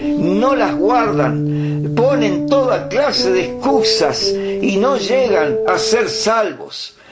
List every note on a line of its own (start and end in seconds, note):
0.00 1.04 D4
1.04 2.09 D3
2.09 2.61 D4
2.61 3.13 C#4
3.16 3.67 B3
3.67 4.19 A3
4.20 5.23 G3
5.23 6.28 A3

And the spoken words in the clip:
no las guardan, ponen toda clase de excusas y no llegan a ser salvos.